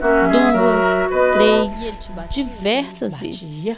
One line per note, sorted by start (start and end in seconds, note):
0.00 0.29 A#3
0.00 0.54 C#4
0.00 0.28 F#4
0.00 1.10 E5
0.28 0.53 G#3
0.28 0.53 G#4
0.53 1.08 F#3
0.53 1.64 F#4
0.53 1.08 A#4
1.10 1.67 B3
1.10 1.65 B4
1.10 1.67 D#5